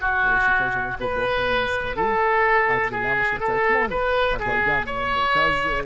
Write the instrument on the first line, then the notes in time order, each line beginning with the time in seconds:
oboe
0.00 F#4
1.00 B4
1.96 A4
2.91 G#4
3.39 A4
3.90 B4
4.39 G#4
4.86 C#5